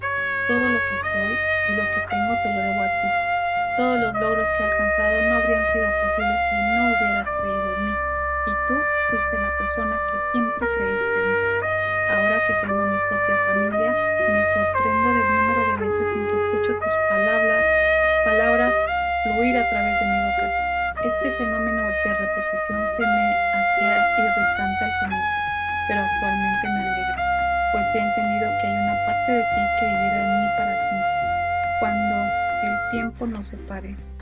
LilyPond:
\new Staff \with { instrumentName = "trumpet" } { \time 4/4 \tempo 4 = 58 cis''4 dis''4 f''2 | dis''2 f''4 d''4~ | d''2~ d''16 ais'4 dis''8.~ | dis''16 d''4 dis''4 c''4 gis'8.~ |
gis'16 dis''2 f''4.~ f''16~ | f''16 dis''2 f''4. fis''16~ | fis''16 gis''4. fis''8 f''4.~ f''16~ | f''1 | }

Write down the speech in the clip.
Todo lo que soy y lo que tengo te lo debo a ti. Todos los logros que he alcanzado no habrían sido posibles si no hubieras creído en mí. Y tú fuiste la persona que siempre creíste en mí. Ahora que tengo mi propia familia, me sorprendo del número de veces en que escucho tus palabras, palabras fluir a través de mi boca. Este fenómeno de repetición se me hacía irritante al comienzo, pero actualmente me alegra, pues he entendido que hay una parte de ti que vivirá en mí para siempre. Cuando el tiempo nos separe,